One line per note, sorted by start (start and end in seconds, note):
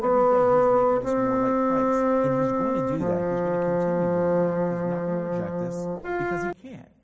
0.00 1.00 B3
1.03 2.99 C4
2.99 5.99 F3
6.03 6.53 F4